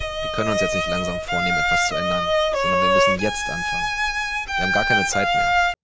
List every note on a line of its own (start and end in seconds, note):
0.00 1.26 D#5
1.27 1.91 F5
1.91 2.53 D#5
2.53 3.17 C#5
3.19 4.46 G#5
4.47 5.11 G5
5.12 5.74 F5